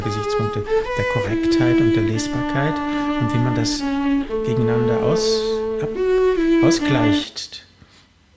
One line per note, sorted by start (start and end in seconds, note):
0.01 0.65 G#4
0.67 0.84 A4
0.84 1.27 B4
1.28 2.13 E4
2.14 3.79 D4
3.79 4.22 C#4
4.29 5.95 A3
5.95 6.36 F#4
6.36 6.79 E4
6.79 7.22 D4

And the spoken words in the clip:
Gesichtspunkte der Korrektheit und der Lesbarkeit und wie man das gegeneinander aus, ab, ausgleicht.